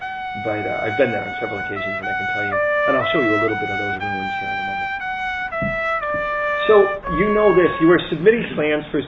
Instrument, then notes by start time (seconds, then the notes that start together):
trumpet
0.00 F#5
1.75 E5
2.02 F#5
2.51 D5
3.01 E5
3.48 F#5
4.00 G5
4.99 F#5
5.51 E5
6.00 D5
7.03 C#5